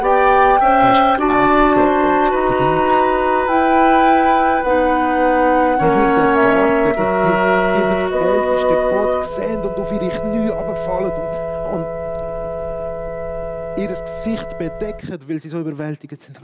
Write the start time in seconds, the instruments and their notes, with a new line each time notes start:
0.00 bassoon B3, clarinet G4, oboe D5, flute G5
0.60 bassoon C#4, clarinet C5, oboe E5
1.17 bassoon D4, clarinet F#4, oboe D5, flute A5
1.76 oboe C5
2.30 bassoon D#4, oboe B4, flute A#5
3.46 bassoon E4, clarinet E4, flute G5
4.63 bassoon B3, clarinet D#4, flute F#5
5.77 bassoon A#3, clarinet C#4, oboe C#5
6.35 flute E5
6.95 bassoon F#3, clarinet F#4, oboe A#4
8.09 bassoon B3, oboe B4, flute D#5
9.23 bassoon E3, clarinet G#4, flute E5